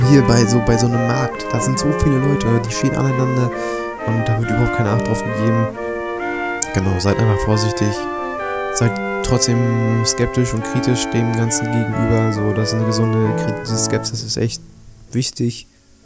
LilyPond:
<<
  \new Staff \with { instrumentName = "trumpet" } { \time 4/4 \tempo 4 = 136 d''2 dis''4 c''4 | d''2 c''2 | d''4 dis''4 f''4 dis''4~ | dis''4 d''4 f''4 g''8 gis''8 |
ais''4 a''2 g''4 | f''4 e''2. | g''2 fis''4 e''4 | d''4 cis''4 b'4 a'4 | }
  \new Staff \with { instrumentName = "flute" } { \time 4/4 b'4 g'2 c''4~ | c''4 b'4 c''2~ | c''8 ais'8 a'8 g'8 f'4 ais'4 | c''4 ais'2. |
c''2 d''2 | b'4 c''2. | a'1~ | a'8 b'4 a'4 gis'8 e'4 | }
  \new Staff \with { instrumentName = "horn" } { \time 4/4 g'4 d'4 c'8 d'8 dis'4 | gis'4 g'8 f'8 dis'4 fis'8 f'8~ | f'4 dis'4 d'2 | c'4 f'2 dis'8 f'8 |
g'4 f'2 g'4~ | g'1 | e'2 d'4 e'4 | fis'8 e'4. d'4 cis'4 | }
  \new Staff \with { instrumentName = "double bass" } { \time 4/4 g2 c'8 ais8 gis8 g8 | f4 g4 gis4 a4 | ais4 c'4 d'4 g4 | a4 ais4 d'4 dis'4 |
e'4 f'8 e'8 d'8 c'8 b4 | g4 c'2. | cis'2 d'4 cis'4 | fis8 gis8 a4 e4 a,4 | }
>>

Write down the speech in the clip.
hier bei so, bei so einem Markt, da sind so viele Leute, die stehen aneinander und da wird überhaupt keine Acht drauf gegeben. Genau, seid einfach vorsichtig, seid trotzdem skeptisch und kritisch dem Ganzen gegenüber. So, dass eine gesunde diese Skepsis ist echt wichtig.